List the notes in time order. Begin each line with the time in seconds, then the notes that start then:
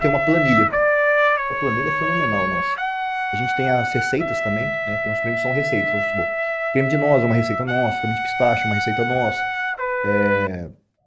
0.00 E5
0.71 D5
1.37 C#5
2.77 F#5
4.19 E5
7.67 F#5
9.78 B4